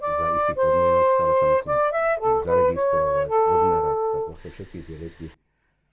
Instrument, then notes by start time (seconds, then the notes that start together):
saxophone
0.00 D5
0.55 C5
1.66 D5
1.91 E5
2.17 A4
2.46 B4
2.73 C#5
3.26 A4